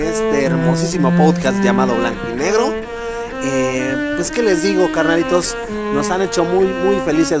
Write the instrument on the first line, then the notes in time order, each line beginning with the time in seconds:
cello
0.01 A3
0.44 E3
0.94 F3
1.43 G3
1.89 C4
2.14 A#3
2.38 A3
2.83 A#3
3.31 C4
3.77 D4
4.28 D#4
4.97 D4
5.19 C4
5.43 A#3
5.67 G#3
6.14 A#3
6.62 C4
7.10 C#4